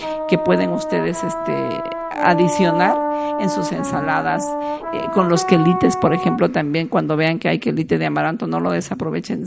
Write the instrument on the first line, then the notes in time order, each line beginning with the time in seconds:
trombone
0.00 D#4
1.08 E4
2.14 D4
3.73 C#4
4.27 D4
4.82 E4
5.34 F#4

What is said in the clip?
que pueden ustedes este, adicionar en sus ensaladas, eh, con los quelites, por ejemplo, también cuando vean que hay quelite de amaranto, no lo desaprovechen.